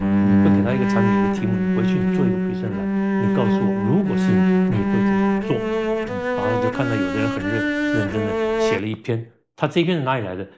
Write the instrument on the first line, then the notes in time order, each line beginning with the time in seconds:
cello
0.00 G2
0.68 G3
1.36 F#3
2.71 G3
4.04 F#3
4.75 G3
5.41 A3
6.07 B3
6.73 C#4
7.40 D4
8.11 A3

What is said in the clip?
嗯，会给他一个产品一个题目，你回去你做一个 present 来，你告诉我，如果是你，你会怎么做？嗯，然后就看到有的人很认认真的写了一篇，他这篇是哪里来的？